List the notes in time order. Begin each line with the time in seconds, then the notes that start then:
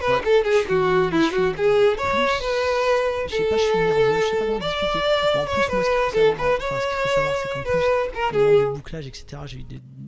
0.00 B4
0.24 A4
0.44 G#4
0.68 F#4
1.11 E4
1.31 F#4
1.56 G#4
1.97 C#5
2.40 B4
3.30 A4
4.60 D5
5.47 C#5
5.68 B4
6.13 A4
6.38 B4
6.59 C#5
7.65 B4
8.14 A#4
8.33 G#4